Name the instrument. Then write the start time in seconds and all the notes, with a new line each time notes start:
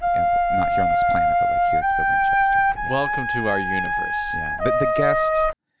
flute
0.00 F5
1.81 G5
2.75 G#5
4.59 D#5